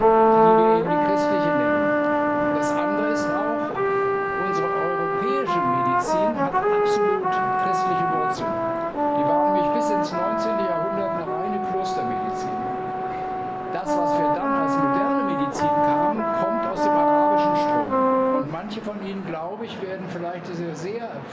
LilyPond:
\new Staff \with { instrumentName = "trombone" } { \time 4/4 \tempo 4 = 104 a4. d'2~ d'8~ | d'2~ d'8 g'4.~ | g'4. f'4 dis'8 cis'16 fis'16 gis'8~ | gis'8 fis'2 e'4 d'8~ |
d'4. e'2 fis'8~ | fis'1 | d'4 cis'2 d'4 | e'4 d'2 c'4 | }